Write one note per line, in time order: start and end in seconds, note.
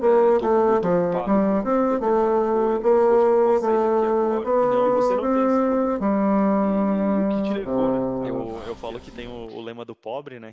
0.00 0.40 A#3
0.41 0.81 A3
0.81 1.21 F3
1.26 1.63 G3
1.63 2.00 C4
2.00 2.80 A3
2.82 3.61 A#3
3.61 4.41 A3
4.44 5.20 B3
5.20 6.00 C4
6.00 7.60 G3
7.64 8.44 C3